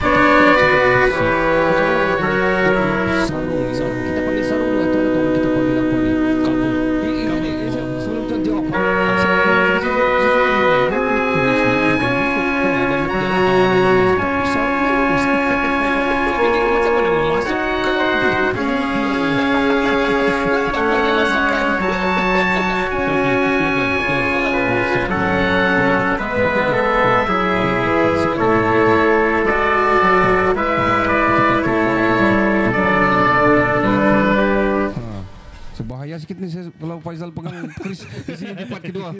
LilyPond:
<<
  \new Staff \with { instrumentName = "oboe" } { \time 4/4 \tempo 4 = 55 d''4 cis''2 b'4~ | b'1 | cis''4 dis''4 gis''2 | ais''4 gis''2. |
fis''4 f''2 fis''4 | a''4 gis''2 fis''4 | e''2 cis''4 d''4 | e''8 d''8 cis''4 d''4 b'4 | }
  \new Staff \with { instrumentName = "trumpet" } { \time 4/4 cis''8 b'4. ais'4 fis'4~ | fis'1 | ais'4 b'4 gis'4 cis''4~ | cis''1~ |
cis''8 c''8 cis''2.~ | cis''2~ cis''8 b'8 a'4 | b'8 a'8 gis'4 a'2 | b'4 a'2~ a'8 g'8 | }
  \new Staff \with { instrumentName = "cello" } { \time 4/4 d'8 fis'8 g'4 fis'8 e'8 dis'4~ | dis'1 | fis'2~ fis'8 dis'8 f'4 | fis'4 f'2. |
fis'4 gis'2 cis'4 | fis'2 f'4 cis'4 | b4 e'2 fis'4 | e'2 d'2 | }
  \new Staff \with { instrumentName = "bassoon" } { \time 4/4 b4 e4 fis4 b,4~ | b,1 | fis4 b4 c'4 cis'4 | fis4 cis'2 ais4 |
dis'4 cis'2 a8 gis8 | fis4 cis'4 cis4 fis4 | gis4 fis8 e8 a4 gis8 fis8 | gis4 a8 g8 fis8 d8 g4 | }
>>